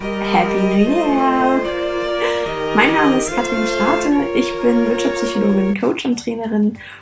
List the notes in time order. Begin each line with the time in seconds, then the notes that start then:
0.00 G3 G4 A#4 D#5
0.82 A3 F4 C5
1.64 A#3 D5
2.07 A#4
2.45 D#3 G4 D#5
3.26 A3 F4 C5 F5
4.11 A#3 A#4 C#5